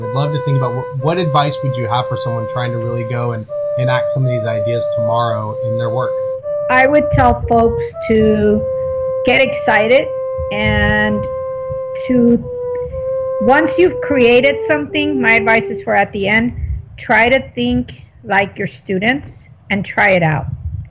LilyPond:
\new Staff \with { instrumentName = "horn" } { \time 4/4 \tempo 4 = 121 b'2 c''2~ | c''2. d''4~ | d''8 dis''8 d''2 c''4~ | c''4 d''2 ais'4 |
e''8 d''8 c''2 d''4 | c''1~ | c''4 b'4 c''2 | b'4 a'4 g'2 | }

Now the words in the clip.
We'd love to think about what, what advice would you have for someone trying to really go and enact some of these ideas tomorrow in their work? I would tell folks to get excited and to once you've created something, my advice is for at the end, try to think like your students and try it out.